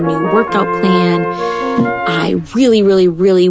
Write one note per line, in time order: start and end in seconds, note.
0.00 0.48 A#3
0.00 0.22 C#4
0.00 0.24 F4
0.00 0.49 C#5
0.24 0.46 D#4
0.24 0.47 G4
0.46 1.37 F3
0.46 2.25 F4
0.46 1.37 A4
0.46 1.37 C5
1.37 1.59 A#3
1.37 2.03 A#4
1.37 1.82 C#5
1.59 1.81 C4
1.81 2.26 C#4
1.81 2.29 F5
2.03 2.25 A4